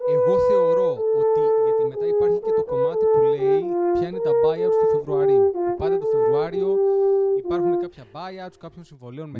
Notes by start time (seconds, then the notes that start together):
0.00 B4
0.96 A4
1.93 G#4
2.42 A4
2.67 B4
2.92 A4
3.38 G4
3.61 F4
4.12 A#4
4.56 A4
5.07 G4
5.54 F4
5.79 G4
6.00 A4
6.51 G4
7.44 F4